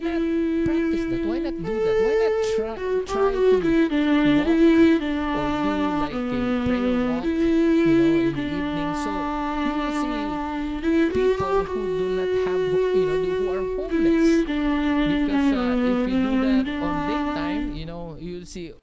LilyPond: \new Staff \with { instrumentName = "viola" } { \time 4/4 \tempo 4 = 108 e'2. a'4~ | a'4 fis'8 g'8 fis'8 e'8 d'4 | e'4 d'2 b4~ | b4 e'2 d'4~ |
d'2.~ d'8 e'8 | fis'8 g'8 fis'2.~ | fis'4 e'4 d'4. cis'8 | b4 c'4 d'2 | }